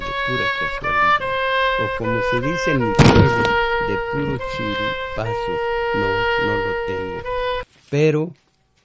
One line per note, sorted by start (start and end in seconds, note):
0.00 0.81 C#5
0.82 1.20 D5
1.20 2.00 C5
2.03 2.41 B4
2.41 2.79 C5
2.79 4.39 A#4
4.39 5.19 C5
5.23 7.24 A#4
7.24 7.63 B4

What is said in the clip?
de pura casualidad. o como se dice en mi pueblo, de puro chiripazo. No, no lo tengo. Pero